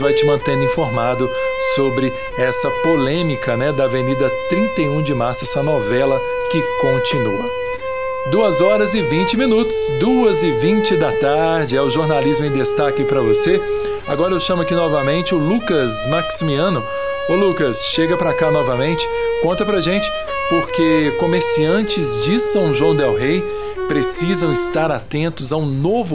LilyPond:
\new Staff \with { instrumentName = "violin" } { \time 4/4 \tempo 4 = 77 a'8 b'8 c''2 b'4 | c''2. b'4~ | b'2 c''4. ais'8 | a'2. ais'4 |
gis'2 cis''2 | dis''4 cis''2 b'4 | ais'4 dis''4 cis''8 b'8 ais'4 | gis'2~ gis'8 fis'8 f'4 | }